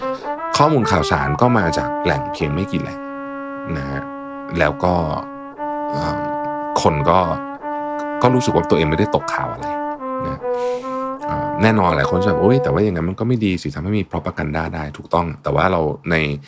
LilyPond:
\new Staff \with { instrumentName = "trombone" } { \time 4/4 \tempo 4 = 150 c'8 d'8 e'4 a'8 g'8 fis'8 e'8 | d'2 cis'2~ | cis'1~ | cis'2 d'2~ |
d'2 cis'4 d'4~ | d'2. e'4 | d'4 c'4 b4 c'4 | d'4. c'8 b2 | }